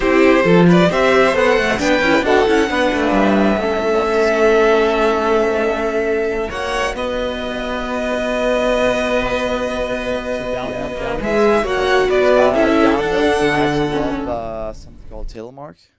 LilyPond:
<<
  \new Staff \with { instrumentName = "violin" } { \time 4/4 \tempo 4 = 134 c''4. d''8 e''4 fis''4 | g''4 fis''2 e''4~ | e''1~ | e''2~ e''8 fis''4 dis''8~ |
dis''1~ | dis''1~ | dis''4 e''4 fis''4 d''4 | e''4 fis''2. | }
  \new Staff \with { instrumentName = "violin" } { \time 4/4 g'4 a'8 b'8 c''2 | b'4 a'4 b'2 | a'1~ | a'2~ a'8 cis''4 b'8~ |
b'1~ | b'1~ | b'2 cis''4 b'4 | a'1 | }
  \new Staff \with { instrumentName = "viola" } { \time 4/4 e'4 f'4 g'4 a'4 | d'8 e'8 fis'8 e'8 d'2 | cis'1~ | cis'2~ cis'8 fis'4.~ |
fis'1~ | fis'1~ | fis'4 gis'4 fis'2 | e'4 d'2 cis'4 | }
  \new Staff \with { instrumentName = "cello" } { \time 4/4 c'4 f4 c'4 b8 a8 | b8 cis'8 d'8 cis'8 b8 a8 g4 | a1~ | a2~ a8 ais4 b8~ |
b1~ | b1~ | b8 ais8 gis4 ais4 b4 | cis'4 d'4 d2 | }
>>